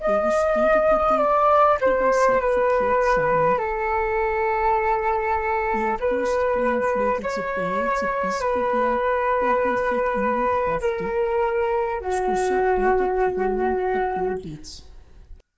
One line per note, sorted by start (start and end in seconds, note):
0.00 1.17 D#5
1.17 1.77 D5
1.81 2.41 C5
2.41 3.57 B4
3.57 5.97 A4
5.99 7.19 B4
7.22 8.40 C#5
8.40 10.80 B4
10.80 12.00 A#4
12.00 14.40 F#4